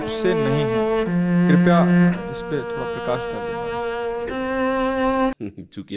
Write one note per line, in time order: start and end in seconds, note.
0.00 1.06 A3
1.06 2.13 F3
2.13 4.28 A#3
4.29 5.33 C4